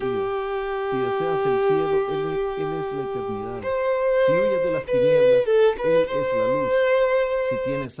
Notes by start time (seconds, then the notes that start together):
0.00 G4
3.62 C5
4.87 B4
5.45 A4
5.77 B4
6.07 C5